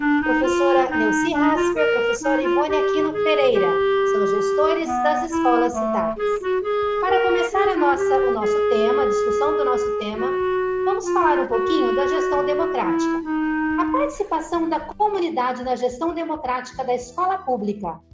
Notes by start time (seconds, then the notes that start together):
0.00 D4
0.21 D#4
0.42 F4
0.88 D#4
1.31 D4
1.54 F4
1.74 A#4
2.20 D#4
2.42 F4
2.66 G4
3.11 G#4
3.51 G4
4.83 B3
5.28 E4
5.71 A3
6.16 G#4
6.40 F#4
6.61 G#4
7.06 A#4
7.52 G#4
7.74 F4
7.96 G4
8.38 G#4
10.14 F#4
11.02 F4
11.49 F#4
12.80 E4
13.22 D#4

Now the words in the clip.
professora Neuci Rasper, professora Ivone Aquino Pereira, são gestores das escolas citadas. Para começar nossa, o nosso tema, a discussão do nosso tema, vamos falar um pouquinho da gestão democrática. A participação da comunidade na gestão democrática da escola pública.